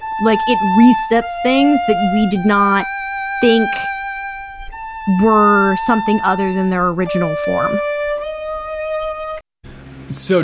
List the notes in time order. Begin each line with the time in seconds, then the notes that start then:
0.00 A5
1.20 F5
2.34 G5
4.71 A5
7.05 D5
8.22 D#5